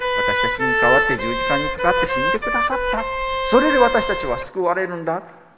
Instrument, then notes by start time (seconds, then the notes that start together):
oboe
0.00 B4
0.58 A4
1.18 C5
1.78 B4
2.07 C5
2.41 D5
2.70 B4
2.96 C5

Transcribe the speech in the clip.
私たちに代わって十字架にかかって死んでくださった。それで私たちは救われるんだ。